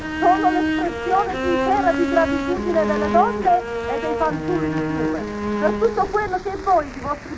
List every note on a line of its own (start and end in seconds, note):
0.00 0.86 D#4
0.86 1.29 A#3
1.32 1.72 C4
1.72 2.56 C#4
2.56 3.42 G#3
3.47 4.30 A#3
4.30 5.16 D#3
5.17 6.03 G#3